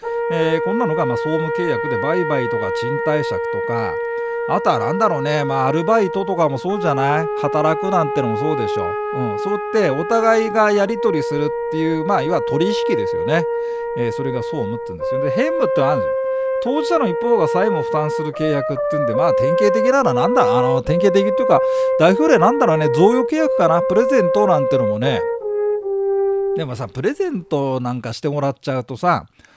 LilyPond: \new Staff \with { instrumentName = "horn" } { \time 4/4 \tempo 4 = 72 ais'1~ | ais'1 | gis'1~ | gis'4 ais'2.~ |
ais'2 c''2 | ais'2 dis''8 d''8 c''4 | b'4 c''4. ais'4. | c''2 ais'8 gis'8 g'4 | }